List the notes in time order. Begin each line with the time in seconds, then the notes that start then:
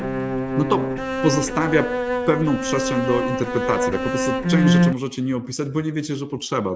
0.00 C3
0.97 C4
1.49 B3
2.45 C4
3.44 B3
3.92 C4
4.43 F3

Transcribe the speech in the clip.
no to pozostawia pewną przestrzeń do interpretacji. Tak po prostu część rzeczy możecie nie opisać, bo nie wiecie, że potrzeba.